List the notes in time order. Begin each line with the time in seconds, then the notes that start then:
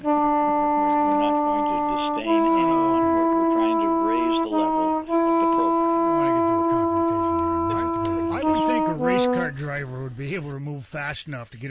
0.00 D4
2.22 E4
4.47 D#4
5.03 E4
8.38 D#4
8.95 B3